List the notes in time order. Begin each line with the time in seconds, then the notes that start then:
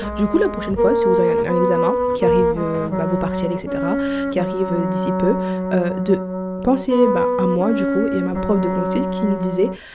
0.00 G#3
0.76 A#3
1.46 B3
2.19 A#3
2.54 G#3
2.89 F#3
3.65 C#4
4.35 F#3
6.87 B3
7.58 C#4
8.34 F#3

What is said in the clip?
Du coup, la prochaine fois, si vous avez un, examen qui arrive, euh, bah, vos partiels, etc., qui arrive euh, d'ici peu, euh, de pensez bah, à moi du coup et à ma prof de consigne qui nous disait